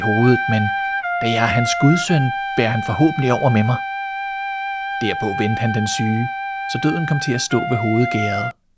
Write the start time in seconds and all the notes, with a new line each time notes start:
0.00 G5
1.03 F5
2.07 G5
7.50 F5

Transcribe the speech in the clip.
hovedet, men da jeg er hans gudsøn, bærer han forhåbentlig over med mig. Derpå vendte han den syge, så døden kom til at stå ved hovedgæret,